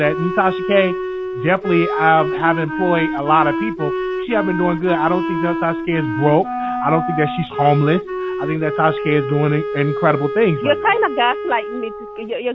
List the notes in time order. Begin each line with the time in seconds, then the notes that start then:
0.00 F#4
1.61 G#4
2.14 F#4
2.40 E4
2.66 D#4
3.22 E4
3.76 F#4
4.26 D#4
4.84 E4
5.88 D#4
6.40 B3
7.50 G#4
8.04 F#4
8.56 G#4